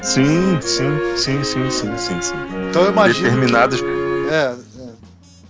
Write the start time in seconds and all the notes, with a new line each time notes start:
0.00 G#3 C4 C5 F5
0.32 D#5
0.61 A#3 F4 A#4 C#5
1.23 C4 D#4 G#4 D#5
1.54 F#4
1.84 C#4 F4 F5
2.48 F#3 A#4 D#5
3.09 G#3 C4 G#4
3.70 C#3 F4 C#5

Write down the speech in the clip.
Sim, sim, né? sim, sim, sim, é... sim, sim. Então eu imagino. Determinadas. Que... É, é